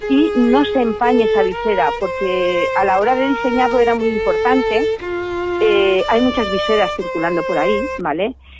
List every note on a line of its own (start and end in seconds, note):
0.00 1.00 G#4
1.02 1.50 A4
1.50 2.00 A#4
2.00 3.00 C5
3.00 3.99 A#4
3.99 4.99 A4
5.00 5.98 F4
5.98 6.98 D5
7.00 8.00 C5